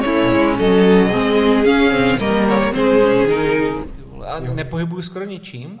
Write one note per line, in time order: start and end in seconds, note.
0.00 0.31 A3
0.00 1.11 C#4
0.00 0.58 E4
0.00 0.54 C#5
0.31 0.58 G#3
0.58 1.11 F#3
0.58 1.08 A4
0.58 1.64 D#5
1.08 1.64 G#3
1.08 1.65 C4
1.08 2.16 G#4
1.64 2.18 C#4
1.64 1.90 C#4
1.64 2.18 F5
1.90 2.17 C4
2.18 2.72 G3
2.18 2.72 A#3
2.18 2.73 A#4
2.18 2.46 D#5
2.49 2.73 C#5
2.72 3.23 G#3
2.72 2.99 C4
2.72 3.83 G#4
2.72 3.27 C5
3.01 3.28 C#4
3.23 3.77 D#3
3.23 3.82 D#4
3.29 3.83 A#4